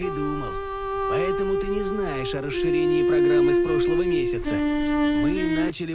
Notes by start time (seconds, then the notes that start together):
0.01 G4
2.53 F4
4.44 D4
5.36 D#4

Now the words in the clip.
и думал. Поэтому ты не знаешь о расширении программы с прошлого месяца. Мы начали